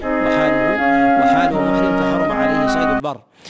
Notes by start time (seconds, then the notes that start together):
0.00 C4 D#4 G#4 D#5
0.74 C#4 F5
1.13 C4
1.50 F#3 C#4 A#4 D#5
2.27 G#3 C4 G#4
2.65 F#4